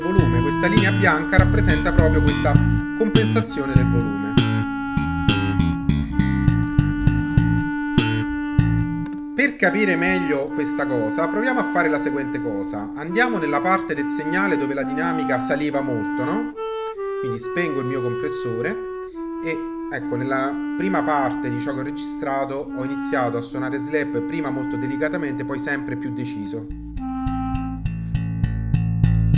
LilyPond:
\new Staff \with { instrumentName = "clarinet" } { \time 4/4 \tempo 4 = 69 e'4 d'2. | cis'2. d'4~ | d'2. cis'4 | d'2. e'4 |
d'4 c'4 d'4 a'8 g'8 | fis'2 e'4 d'4~ | d'2 cis'4 d'4~ | d'2. c'4 | }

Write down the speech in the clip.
volume. Questa linea bianca rappresenta proprio questa compensazione del volume. Per capire meglio questa cosa, proviamo a fare la seguente cosa. Andiamo nella parte del segnale dove la dinamica saliva molto, no? Quindi spengo il mio compressore e ecco, nella prima parte di ciò che ho registrato ho iniziato a suonare slap prima molto delicatamente, poi sempre più deciso.